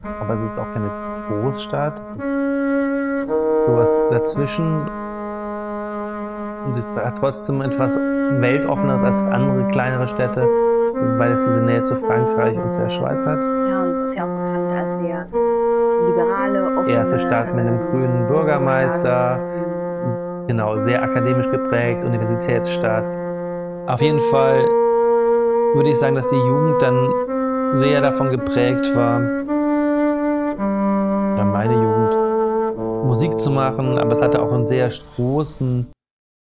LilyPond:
\new Staff \with { instrumentName = "bassoon" } { \time 4/4 \tempo 4 = 55 gis2 cis'4 dis4 | gis2. cis'4 | g4 gis8 ais8 c'4 a8 f8 | c'4 f4 ais4 c'4 |
f2. c'4 | f2 ais2 | b4 c'4 cis'4 d'4 | g4 a4 a,4 d4 | }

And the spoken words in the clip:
aber es ist auch keine Großstadt. Es ist sowas dazwischen. Und es hat trotzdem etwas weltoffeneres als andere kleinere Städte, weil es diese Nähe zu Frankreich und der Schweiz hat. Ja, und es ist ja auch bekannt als sehr liberale, offene Erste Stadt mit einem ähm, grünen Bürgermeister, mhm. genau, sehr akademisch geprägt, Universitätsstadt. Auf jeden Fall würde ich sagen, dass die Jugend dann sehr davon geprägt war, oder meine Jugend, Musik zu machen, aber es hatte auch einen sehr großen,